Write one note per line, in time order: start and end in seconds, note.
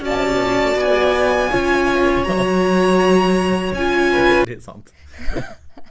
0.00 0.74 C#4
0.00 1.50 F#4
0.00 1.51 D5
0.00 0.78 A5
0.75 1.49 B3
0.75 2.23 G#5
1.51 2.26 C#4
1.51 2.24 F4
1.51 4.10 C#5
2.23 3.73 F#3
2.23 3.72 F#4
2.23 3.72 A#5
3.73 4.45 C#4
3.73 4.45 F4
3.73 4.45 G#5
4.12 4.45 B4